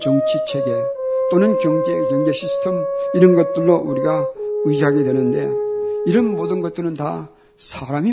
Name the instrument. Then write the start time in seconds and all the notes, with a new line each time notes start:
horn
0.00 D#5
0.47 C#5
0.95 C5
2.40 C#5
3.85 C5
4.35 G#4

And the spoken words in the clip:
정치 체계 또는 경제, 경제 시스템 이런 것들로 우리가 의지하게 되는데 이런 모든 것들은 다 사람이